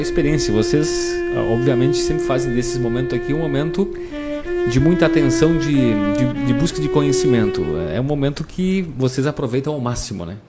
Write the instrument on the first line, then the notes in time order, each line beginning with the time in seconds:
viola
0.00 F4
4.10 D4
4.45 F4
4.78 E4
5.74 D4
6.35 C#4
6.71 F#4